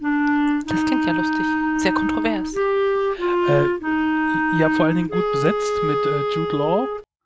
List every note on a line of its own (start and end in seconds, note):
0.00 0.64 D4
0.64 2.52 D#4
2.52 3.16 G4
3.18 3.79 F4
3.79 5.07 D#4
5.08 7.00 G#4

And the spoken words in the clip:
Das klingt ja lustig. Sehr kontrovers. Äh, ja, vor allen Dingen gut besetzt mit äh, Jude Law